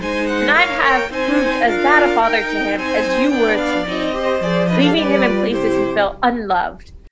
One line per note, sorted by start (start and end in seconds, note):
0.00 0.56 G#3
0.00 0.54 D#4
0.00 0.54 C5
0.00 0.26 G#5
0.26 0.53 F#5
0.53 1.09 A#3
0.53 1.09 A#4
0.53 1.09 C#5
0.53 0.81 F5
0.84 1.12 G5
1.09 1.64 C4
1.09 1.65 D#4
1.09 1.65 C5
1.09 1.67 G#5
1.65 2.19 D4
1.65 2.20 F4
1.65 2.76 A#4
1.65 2.22 F5
2.19 2.74 D#4
2.19 3.30 D#4
2.19 2.78 G5
2.76 3.29 C4
2.76 3.31 C5
2.76 3.29 G#5
3.29 3.84 B3
3.29 3.86 D4
3.29 4.14 D5
3.29 3.56 G5
3.57 3.85 F5
3.86 4.40 C4
3.86 4.12 D#4
3.86 4.42 D#5
4.12 4.40 G4
4.12 4.68 C5
4.40 4.95 F3
4.40 4.69 G#4
4.40 4.67 D5
4.67 4.96 D4
4.67 4.82 B4
4.67 4.81 D#5
4.82 4.95 A4
4.82 4.95 F5
4.95 5.50 G3
4.95 5.23 G4
4.95 5.50 B4
4.95 5.50 D5
5.24 5.50 F4
5.50 6.05 C3
5.50 6.05 E4
5.50 6.05 G4
5.50 6.07 C5